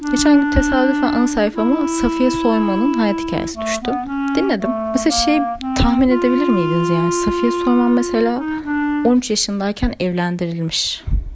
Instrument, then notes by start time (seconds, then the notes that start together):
clarinet
0.00 D4
1.54 E4
3.54 A3
3.81 B3
4.05 C#4
4.58 A3
5.07 A#3
5.59 C4
6.07 F4
8.35 D#4
8.62 D4